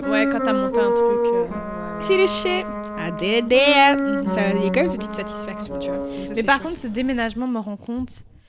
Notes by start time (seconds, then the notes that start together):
0.00 C#4
0.36 C4
0.71 A#3
1.50 G#3
3.51 C#4
4.24 F#3
4.96 G#3
5.66 C#3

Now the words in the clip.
Ouais, quand t'as monté un truc, euh, ouais, ouais. C'est le shit. I did it. Mhm. Ça- Il y a quand même cette petite satisfaction, tu vois. Donc ça, Mais par chouette. contre, ce déménagement me rend compte